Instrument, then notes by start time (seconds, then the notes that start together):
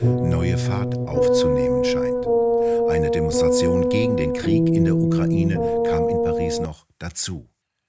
tuba
0.02 B2
1.14 B3
2.25 A#3
3.32 B3
4.43 E3
5.55 A#3